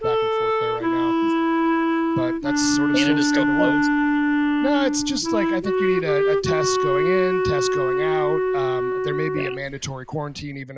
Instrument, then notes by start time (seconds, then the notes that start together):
clarinet
0.00 A4
0.80 E4
2.41 D4
5.21 E4
5.61 F#4
6.04 G4
6.42 F#4